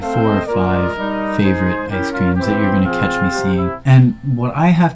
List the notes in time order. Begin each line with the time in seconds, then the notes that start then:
0.00 A3 C4 C5 F5
0.24 D#5
0.46 A#3 F4 A#4 D5
0.72 G#3
0.95 G3 D#4 D#5
1.41 G#3 G#4 C5
1.89 C#4 E4 G4 A#4
2.12 F4
2.35 E3 C4 G4 C5
2.83 F3 F4 G#4
3.31 C3 G4
3.56 E4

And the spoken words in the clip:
four or five favorite ice creams that you're going to catch me seeing. And what I have